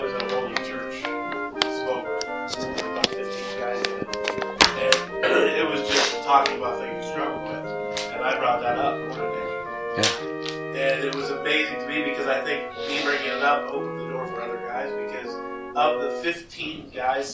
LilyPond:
<<
  \new Staff \with { instrumentName = "trumpet" } { \time 4/4 \tempo 4 = 118 d''4 dis''4 f''4 g''4 | f''4 dis''4 d''2 | c''4 d''4 dis''4 f''4~ | f''4 g''2 f''4~ |
f''4 dis''4 f''4 d''4 | dis''2 fis''4 dis''4~ | dis''8 e''8 fis''8 e''8 dis''4 cis''4~ | cis''4 b'4 cis''4 dis''4 | }
  \new Staff \with { instrumentName = "horn" } { \time 4/4 b'4 c''4 ais'8 gis'8 g'4 | c''8 d''8 g'8 a'8 b'2 | c''8 ais'8 gis'4 ais'4 c''4 | ais'2~ ais'8 c''16 d''16 c''4 |
ais'2 c''4 ais'4~ | ais'2 cis''4 b'4~ | b'4 cis''4 b'2 | ais'4 gis'4 fis'2 | }
  \new Staff \with { instrumentName = "trombone" } { \time 4/4 g'2 f'4 dis'4~ | dis'8 d'8 dis'8 f'8 g'2 | dis'4 f'4 dis'2 | d'4 dis'2. |
d'4 g'4 f'2 | g'2 fis'2~ | fis'2. gis'4 | fis'4 dis'4 cis'4 b4 | }
  \new Staff \with { instrumentName = "tuba" } { \time 4/4 g4 c'4 d'4 dis'4 | a8 b8 c'4 g2 | gis8 g8 f4 g4 gis4 | ais8 gis8 g8 f8 dis4 gis4 |
ais4 dis4 a4 ais4 | dis2 ais4 b4~ | b4 ais4 b4 e4 | fis4 gis4 ais4 b4 | }
>>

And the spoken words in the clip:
was in a holy church smoke group, there were about 15 guys in it, and it was just talking about things you struggled with, and I brought that up, porn addiction. Yeah. And it was amazing to me because I think me bringing it up opened the door for other guys because of the 15 guys